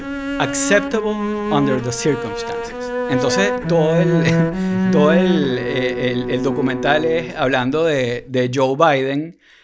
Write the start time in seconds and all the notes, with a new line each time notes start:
0.00 C#4
0.91 G#3
1.79 A#3
2.71 B3
3.64 E3
4.52 F#3
5.47 B2